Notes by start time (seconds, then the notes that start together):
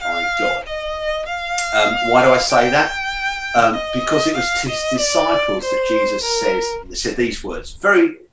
0.00 F5
0.66 D#5
1.25 F5
2.48 G5
3.72 D#5
4.34 F5
4.67 D#5
4.98 D5
5.61 C5
6.21 A#4